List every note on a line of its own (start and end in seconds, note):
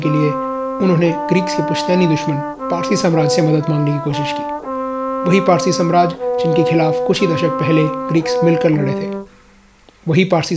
0.00 1.03 C4
1.06 2.57 D4
2.57 3.08 C4
3.08 3.58 B3
3.58 4.09 E4
4.11 4.62 D4
4.64 6.17 C4
6.17 7.16 B3
7.16 8.19 C4
8.21 8.72 B3
8.74 9.25 G3